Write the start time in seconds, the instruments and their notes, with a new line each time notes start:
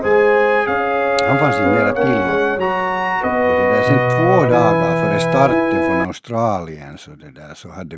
0.00 tuba G#3, trombone G#4, horn C5, trumpet G#5
0.66 tuba C#4, horn C#5, trumpet F5
1.63 tuba B3
1.94 tuba A#3, trombone C#4, trumpet F#5
2.26 tuba G#3
2.56 tuba F#3, trombone F#4, trumpet A#5
3.20 tuba B3, horn B4, trumpet D#5
3.85 tuba B2
4.48 tuba E3, trombone E4, trumpet G#5
5.48 tuba E4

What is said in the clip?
han, han fanns inte mera till och, och det där sen två dagar före starten från Australien så det där så hade